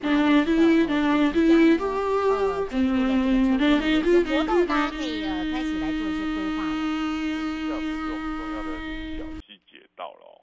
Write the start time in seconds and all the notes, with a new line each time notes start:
0.03 D4
0.46 E4
0.88 D4
1.34 E4
1.78 G4
2.71 C4
3.59 D4
3.80 D#4
4.04 F4
4.25 D#4
4.49 F4
4.67 D4
4.91 D#4